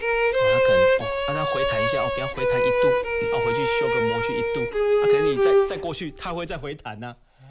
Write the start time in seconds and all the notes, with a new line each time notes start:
0.00 A#4
0.32 C5
1.00 C#5
2.36 B4
3.03 A#4
4.72 G#4
5.35 G4